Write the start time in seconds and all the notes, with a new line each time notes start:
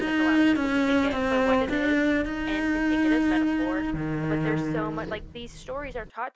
0.00 D#4
0.55 C#4
1.11 C4
1.69 D4
2.25 D#4
3.93 D#3